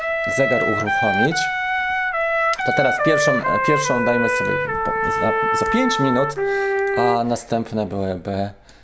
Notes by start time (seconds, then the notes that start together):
0.00 E5
0.86 G5
1.31 F#5
2.12 E5
2.58 F#5
2.98 D5
3.43 C5
3.84 B4
4.67 A4
6.36 G4